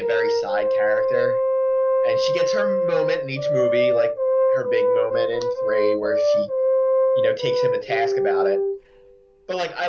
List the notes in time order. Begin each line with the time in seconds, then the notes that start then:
0.00 A#4
0.46 C5
3.35 D5
4.16 C5
4.62 B4
5.08 C5
5.32 B4
5.55 C5
6.01 D5
6.48 C5
7.38 B4
7.88 G4